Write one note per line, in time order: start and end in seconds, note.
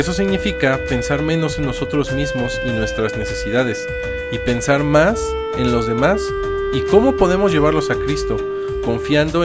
0.01 2.04 B4
2.04 3.02 C5
3.02 5.06 B4
5.10 6.10 A4
6.10 9.15 G4